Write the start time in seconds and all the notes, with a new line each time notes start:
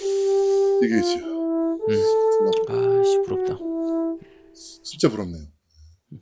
0.00 G4
0.89 F4
1.20 E4
1.79 A4
2.68 G4
3.26 F#4
3.59 E4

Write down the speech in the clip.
있죠. 음. 아, 씨 부럽다. 진짜 부럽네요.